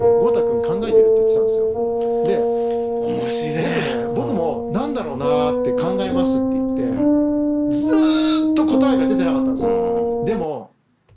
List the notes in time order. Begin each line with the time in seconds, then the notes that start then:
0.00 A#3
0.87 A3
1.74 A#3
5.21 B3
6.10 C4
6.96 D4
7.82 D#4
8.69 C4
9.60 A#3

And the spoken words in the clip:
豪太君考えてるって言ってたんですよ。で面白い。僕ね僕もなんだろうなーって考えますって言って、ずーっと答えが出てなかったんですよ、うんでも